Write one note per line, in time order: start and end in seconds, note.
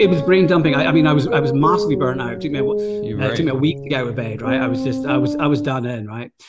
0.02 0.63 C#4
0.63 1.26 C4
1.26 1.58 A#3
1.61 1.91 G#3
1.91 2.53 F#3
2.53 3.14 G#3
3.14 4.40 C#3
4.44 5.06 C4
5.06 5.68 D4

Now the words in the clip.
it was brain dumping I, I, mean i was i was massively burnt out it took me, a, right. uh, took me a week to get out of bed right i was just i was i was done in right